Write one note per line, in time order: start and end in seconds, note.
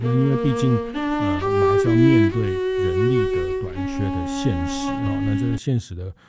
0.03 0.94 A#3
0.94 1.40 D4
1.40 1.85 G4
1.85 2.30 E4
2.30 3.70 F#4
3.75 5.58 C#4